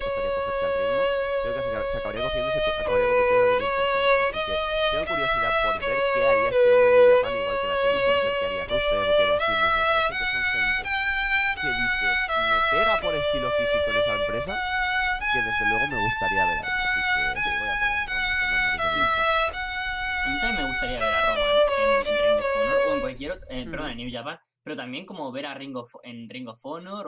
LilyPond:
\new Staff \with { instrumentName = "violin" } { \time 4/4 \tempo 4 = 83 cis''2. dis''4 | b'4 cis''4 dis''4 e''4 | cis''4 b'4 cis''2 | d''4 e''4 fis''4 g''4 |
fis''4 e''4 d''2 | fis''4 gis''4 a''4 fis''4 | gis''4 fis''4 e''4 fis''4~ | fis''4 e''8 d''8 cis''8 d''8 cis''4 | }